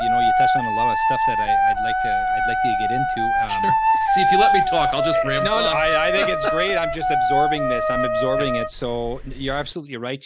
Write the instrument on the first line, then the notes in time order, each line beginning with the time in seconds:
flute
0.00 F#5
0.57 A5
1.46 G5
1.74 F#5
3.17 G5
3.49 A5
4.06 G5
4.63 F#5
4.95 E5
5.23 D#5
6.66 E5
6.98 F#5
7.55 D#5